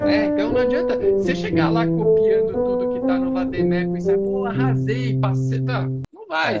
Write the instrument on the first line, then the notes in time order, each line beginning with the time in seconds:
tuba
0.00 D4
0.52 B3
1.01 G3
1.24 F3
1.52 E3
2.02 A3
2.53 B3
3.01 C4
3.57 F3
4.04 G3
4.54 C3